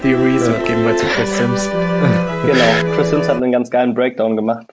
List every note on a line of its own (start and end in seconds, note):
0.00 1.13 C4
0.00 0.57 E4
0.00 0.57 G4
0.00 1.14 E5
0.57 1.13 F4
0.57 1.14 A4
1.14 1.70 G3
1.14 2.27 G4
1.14 3.40 B4
1.14 2.26 D5
1.72 2.27 F3
2.26 3.40 E3
2.26 3.40 G#4
2.26 2.83 E5
2.85 3.40 D5